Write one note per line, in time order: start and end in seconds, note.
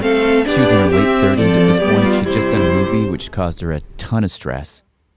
0.00 0.44 A3
0.00 0.45 C4
0.00 0.47 A4
0.00 0.45 F5
0.45 0.91 B3
0.45 0.89 D4
0.45 1.36 G4
0.45 0.90 D5
0.91 1.35 C4
0.91 1.80 C4
0.91 1.36 E5
1.36 1.81 F3
1.36 1.79 A4
1.36 2.25 D5
1.79 2.24 G3
1.79 2.22 B3
1.79 2.01 G4
2.03 2.23 F4
2.22 3.13 C3
2.22 3.11 G3
2.22 3.12 E4
2.22 3.15 C5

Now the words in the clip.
was. She was in her late 30s at this point. She'd just done a movie which caused her a ton of stress.